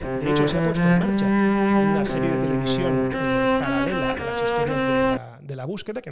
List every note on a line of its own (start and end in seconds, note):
0.03 0.24 C3
0.24 0.50 D3
0.52 0.75 E3
0.75 1.01 F3
1.02 2.05 G3
2.08 3.11 C3
3.13 3.63 C4
3.63 3.89 C#4
3.91 4.16 C4
4.18 4.67 A#3
4.67 5.17 C4